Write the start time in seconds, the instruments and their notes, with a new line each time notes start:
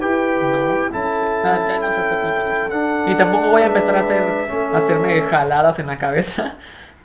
0.00 tuba E4, trombone G4, horn B4, trumpet G5
0.91 tuba C#4, trombone E4, horn A4, trumpet A5
1.81 trumpet G5
2.70 tuba D4, trombone D4, trumpet F#5
3.59 tuba G#3, horn B4, trumpet E5
4.47 tuba A3, trombone C#4, horn A4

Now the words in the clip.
no, no sé. Ah, ya no sé a este punto, no sé. Y tampoco voy a empezar a hacer a hacerme jaladas en la cabeza.